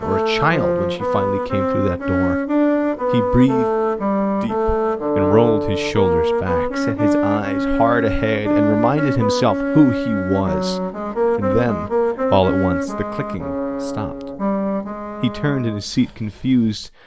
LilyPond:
\new Staff \with { instrumentName = "bassoon" } { \time 4/4 \tempo 4 = 121 a4 f4 b4 c'4 | cis'4 d'4 b4 a4 | g4 a4 d2 | ais4 b8 cis'8 d'4 cis'4~ |
cis'4 d'4 cis'8 b8 cis'4~ | cis'4 fis4 gis8 ais8 c'8 gis8 | ais8 c'8 cis'4 gis4 cis4~ | cis4 g4 gis2 | }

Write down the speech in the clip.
or a child when she finally came through that door. He breathed deep and rolled his shoulders back, set his eyes hard ahead, and reminded himself who he was. And then, all at once, the clicking stopped. He turned in his seat confused,